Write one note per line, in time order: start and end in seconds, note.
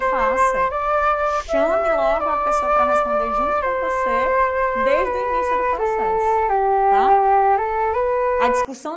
0.00 0.70 C5
0.70 1.42 D5
1.48 2.19 E5
2.19 3.62 D5
3.62 5.04 C5
5.04 5.76 B4
5.78 6.49 A4
6.49 7.57 G4
7.57 7.93 A4
7.93 8.65 B4